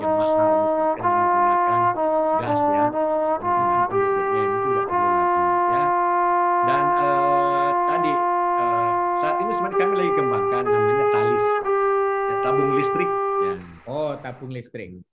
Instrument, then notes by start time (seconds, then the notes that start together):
trombone
0.00 D#4
1.02 F4
1.94 D#4
2.43 D4
2.92 D#4
3.40 F4
3.90 G4
4.88 F4
9.71 G4
10.65 G#4
11.63 G4